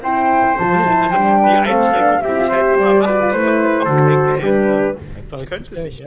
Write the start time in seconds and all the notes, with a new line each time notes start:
0.00 C4 E4 C5 G5
0.58 F3 F4 A5
0.85 E4
1.10 G3 D4 G5
1.41 B4
1.65 A3 C4 A4 F5
1.92 B3 D4
2.21 C4 E4 G4 E5
2.37 F4
2.48 G4 C5
2.76 G3 D5
3.05 F#4 B4
3.19 F4
3.32 A3 E4 C5
3.84 D3 F#4 A4
4.40 G3 D4 G4 B4